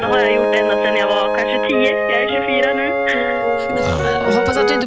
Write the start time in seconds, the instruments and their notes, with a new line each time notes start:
0.00 tuba G#3, trombone D#4, horn C5, trumpet G#5
1.71 trombone G#4, trumpet D#5
2.28 tuba C#4, horn C#5, trumpet F5
3.13 tuba B3
3.41 tuba A#3
3.72 tuba B3
3.97 tuba A#3, trombone F#4, trumpet F#5
4.23 tuba F#3, trombone A#4
4.55 tuba G#3, trombone G#4, horn B4